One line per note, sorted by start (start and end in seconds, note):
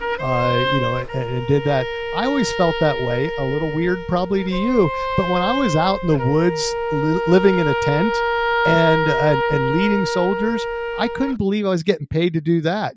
0.00 0.18 A#4
0.18 1.04 C5
1.08 4.50 A#4
4.50 6.18 C5
6.18 11.32 A#4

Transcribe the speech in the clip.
uh, you know, and, and did that. I always felt that way, a little weird probably to you. But when I was out in the woods li- living in a tent, and, and and leading soldiers. I couldn't believe I was getting paid to do that.